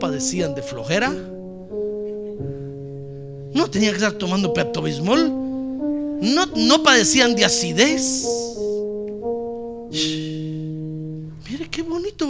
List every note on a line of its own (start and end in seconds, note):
0.00 0.34 C4
0.36 1.04 C#4
1.05 1.70 F#3
1.70 2.38 G#3
2.39 3.75 C#3
3.75 4.42 G#3
4.42 5.10 A#3
5.12 5.78 C4
5.78 6.46 D4
6.51 7.17 D#4
7.17 7.86 A#3
7.87 8.21 C4
8.23 8.54 A#3
8.54 9.21 G#3
9.21 9.90 A#3
9.90 11.26 D#3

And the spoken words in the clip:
padecían de flojera, no tenían que estar tomando peptobismol, no, no padecían de acidez. Shh. Mire qué bonito,